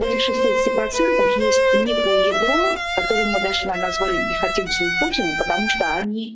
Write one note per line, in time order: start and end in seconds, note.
0.02 0.92 C5
0.92 1.39 B4
1.39 1.85 C5
1.86 2.31 D5
2.31 2.76 E5
2.76 3.69 F5
3.74 4.66 E5
4.66 5.10 F#5
5.10 6.03 G5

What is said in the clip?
в этих 60% есть некое ядро, которое мы даже назвали пехотинцами Путина, потому что они